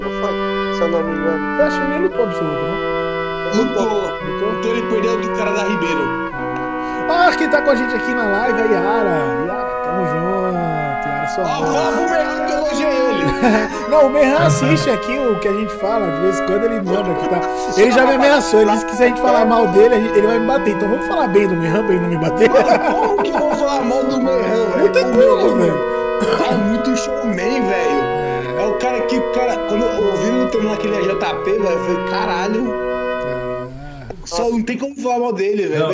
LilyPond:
<<
  \new Staff \with { instrumentName = "flute" } { \time 4/4 \tempo 4 = 57 d''2 e''2 | cis''2 b'2 | cis''4 dis''4 f''4 fis''4 | gis''4 dis''2 e''4 |
fis''4 gis''4 fis''4 gis''4~ | gis''4 fis''4 e''2 | dis''4 e''4 fis''4 dis''4 | e''8 dis''8 cis''2 dis''4 | }
  \new Staff \with { instrumentName = "oboe" } { \time 4/4 b'4 a'4 b'2~ | b'4 ais'4 fis'2~ | fis'2 gis'4 fis'4 | cis''4 c''2 cis''4 |
b'1~ | b'2. ais'4 | b'2 cis''4 b'4~ | b'2 ais'4 b'4 | }
  \new Staff \with { instrumentName = "clarinet" } { \time 4/4 g'4 d'4 g'2 | fis'4. e'8 dis'2 | cis'4 b2 cis'8 dis'8 | e'8 fis'8 gis'2. |
fis'4 e'4 dis'4 e'4~ | e'4 dis'4 e'8 gis'8 fis'4~ | fis'4 gis'4 fis'2 | e'8 fis'8 gis'4 fis'2 | }
  \new Staff \with { instrumentName = "bassoon" } { \time 4/4 g4. fis8 e2 | fis2 b,2 | ais4 b4 gis4 ais8 c'8 | cis'4 gis2 cis'4 |
dis'4 e'4 b4 e8 fis8 | gis8 a8 b4 cis'4 fis4 | b8 ais8 gis4 ais4 b8 ais8 | gis8 fis8 e4 fis4 b,4 | }
>>